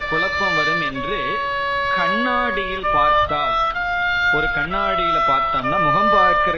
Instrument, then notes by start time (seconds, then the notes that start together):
oboe
0.00 D5
0.94 C#5
2.82 D5
3.28 E5
3.73 F5
4.70 E5
5.62 D5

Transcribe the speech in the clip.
குழப்பம் வரும் என்று கண்ணாடியில் பார்த்தால் ஒரு கண்ணாடியில பார்த்தோம்னா முகம் பார்க்கிற